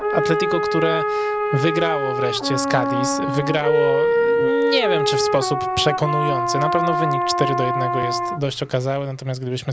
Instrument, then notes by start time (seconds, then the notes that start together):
trombone
0.00 G#4
2.41 C#4
3.62 A#4
4.82 G#4
5.41 F#4
6.01 F4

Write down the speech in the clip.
Atletico, które wygrało wreszcie z Cadiz, wygrało, nie wiem czy w sposób przekonujący, na pewno wynik 4 do 1 jest dość okazały, natomiast gdybyśmy